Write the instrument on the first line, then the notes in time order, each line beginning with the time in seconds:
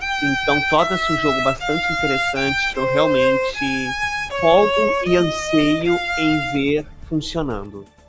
violin
0.00 G5
0.78 E5
1.60 F5
2.35 G5
2.74 C5
3.53 G#5
4.30 C#5
5.06 D#5
5.85 F5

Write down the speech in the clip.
Então torna-se um jogo bastante interessante que eu realmente folgo e anseio em ver funcionando.